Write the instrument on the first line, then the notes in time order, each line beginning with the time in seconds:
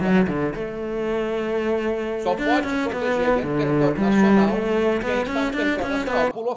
cello
0.00 F#3
0.27 D3
0.54 A3
2.38 D4
2.63 C#4
2.92 B3
3.43 D3
3.96 G3
4.49 A3
5.02 B3
5.27 C#4
5.53 D4
5.82 C#4
6.06 B3